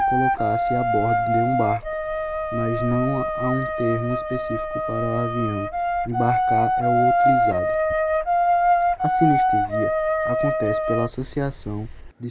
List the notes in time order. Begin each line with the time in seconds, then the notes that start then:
0.00 G5
0.37 F5
1.82 D#5
5.71 F5
6.11 F#5
6.81 F5
7.52 D#5
8.24 F5
8.96 F#5
9.69 D#5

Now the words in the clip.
colocar-se a bordo de um barco, mas não há um termo específico para o avião. Embarcar é o utilizado. A sinestesia acontece pela associação de